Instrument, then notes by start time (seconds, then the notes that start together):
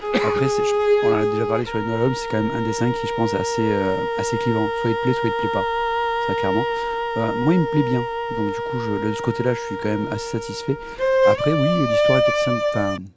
violin
0.00 G#4
1.65 A#4
10.98 C5
11.37 D5